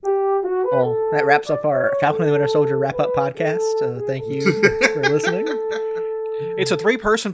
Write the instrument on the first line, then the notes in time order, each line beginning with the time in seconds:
horn
0.03 G4
0.43 F#4
0.64 B4
0.82 A4
1.45 D5
1.69 C#5
2.07 A4
2.91 B4
3.35 A4
3.95 G#4
4.18 A4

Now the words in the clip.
Well, that wraps up our Falcon and the Winter Soldier wrap up podcast. Uh, thank you for, for listening. It's a three person